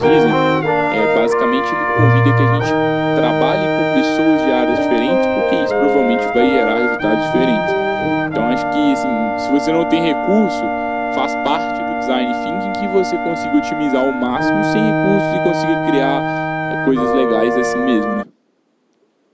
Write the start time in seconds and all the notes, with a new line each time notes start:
0.00 D#3 A#3 F#4 G5
0.31 C4
0.62 A#3 D4 A#4 F5
0.96 D#4
1.30 F4 D5
1.96 A#2
2.59 D#3 D#4 G5
3.90 D#4
4.75 D4
5.06 C4 C5
5.38 A#3
5.68 G#3 F5
6.35 A#3 D4 A#4
6.99 D#3 D#4 G5
7.32 F3
7.66 G3
8.01 D#3
8.29 A#3 D4 F5
14.34 D#3 D#4 G5
16.94 A#3 F4 D5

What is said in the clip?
dizem, é, basicamente ele convida que a gente trabalhe com pessoas de áreas diferentes, porque isso provavelmente vai gerar resultados diferentes. Então, acho que, assim, se você não tem recurso, faz parte do design thinking que você consiga otimizar ao máximo sem recursos e consiga criar é, coisas legais assim mesmo, né?